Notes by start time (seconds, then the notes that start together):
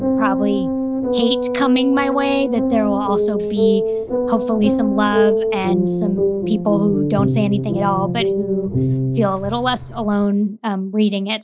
0.00 C4
1.03 B3
2.55 C4
3.05 G#3
3.56 A3
4.10 B3
4.62 C4
5.12 A3
5.64 F3
6.16 G3
6.42 F3
6.66 E3
6.91 D3
7.17 C3
7.68 F3
8.17 G3
8.74 C3